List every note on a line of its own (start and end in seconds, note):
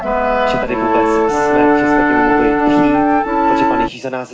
0.00 0.65 G#3
0.00 0.65 B3
0.00 0.68 B4
0.00 0.65 E5
0.65 1.30 A3
0.65 1.29 E4
0.65 3.88 A4
0.65 1.27 C#5
1.27 2.58 D3
1.27 3.23 D4
1.27 2.88 F#5
2.58 3.22 D4
2.92 3.23 G5
3.23 3.88 C#4
3.23 3.88 E4
3.23 3.88 A5